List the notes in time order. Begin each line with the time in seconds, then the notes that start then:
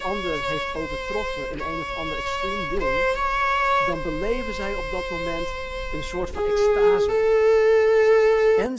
0.00 C#5
0.75 C5
1.59 C#5
2.80 C5
3.15 C#5
3.93 C5
6.34 G#4
7.08 A4